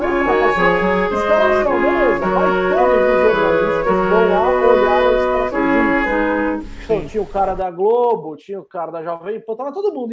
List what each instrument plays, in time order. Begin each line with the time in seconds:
0.00 bassoon C#3, clarinet F4, oboe C#5, flute G#5
0.25 bassoon D#3, clarinet F#4
0.55 bassoon F3, clarinet G#4
0.80 bassoon F#3
1.10 bassoon G#3, oboe C5, flute D#5
1.38 clarinet F#4
1.65 bassoon C#3, clarinet F4, oboe G#4, flute C#5
2.20 bassoon F#3, clarinet F#4, oboe A#4
2.75 bassoon B3, oboe B4, flute D#5
3.28 bassoon E3, clarinet G#4, flute C#5
3.84 bassoon F#3, clarinet F#4, oboe A#4
4.40 bassoon B3, oboe B4, flute D#5
5.50 bassoon C#4, clarinet E4, oboe G#4, flute C#5
6.04 bassoon G#3, clarinet D#4, flute B4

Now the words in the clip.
Aí o cara passou escalação, beleza. Vai todos os jornalistas vão lá olhar a escalação juntos. Então, tinha o cara da Globo, tinha o cara da Jovem Pan, tava todo mundo,